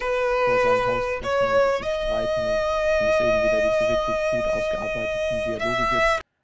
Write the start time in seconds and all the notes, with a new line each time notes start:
0.00 B4
1.23 C#5
1.82 D#5
5.59 E5